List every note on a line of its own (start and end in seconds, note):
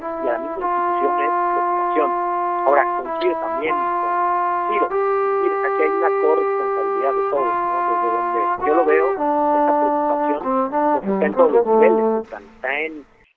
0.00 0.60 E4
0.60 3.04 F4
3.04 3.65 E4
3.68 4.90 F4
4.90 7.35 G4
7.36 8.58 F4
8.60 8.87 F#4
8.87 9.17 G4
9.17 10.39 D4
10.43 10.70 C4
10.70 11.01 D4
11.01 11.32 G3
11.33 11.48 C4
11.49 11.63 A#3
11.63 12.24 A3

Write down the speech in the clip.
y a la misma institución es preocupación. Ahora, coincido también con Ciro, es decir, aquí hay una corresponsabilidad de todos, ¿no? Desde donde yo lo veo, esa preocupación pues está en todos los niveles, está en